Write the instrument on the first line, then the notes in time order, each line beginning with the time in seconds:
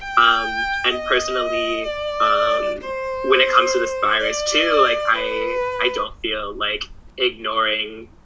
violin
0.00 G5
0.89 D#5
1.83 D5
2.81 C5
4.19 D5
5.13 B4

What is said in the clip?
Um, and personally, um, when it comes to this virus too, like I, I don't feel like ignoring